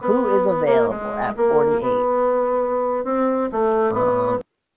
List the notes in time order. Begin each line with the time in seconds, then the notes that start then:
0.01 B3
0.66 A#3
0.89 G#3
1.37 A#3
1.81 B3
3.04 C4
3.51 A3
3.93 B3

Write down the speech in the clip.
Who is available at 48? Um,